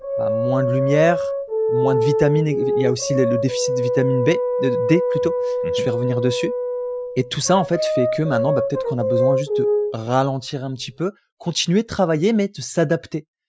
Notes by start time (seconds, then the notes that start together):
0.00 C#5
1.48 A4
2.46 G#4
2.98 C#5
3.47 B4
7.44 C#5
7.71 D#5
8.22 C#5
8.73 C5
8.84 A#4
8.97 C5
9.46 G#4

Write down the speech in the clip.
bah, moins de lumière, moins de vitamines. Il y a aussi le, déficit de vitamine B, de D plutôt. Mmh je vais revenir dessus. Et tout ça, en fait, fait que maintenant, bah, peut-être qu'on a besoin juste de ralentir un petit peu, continuer de travailler, mais de s'adapter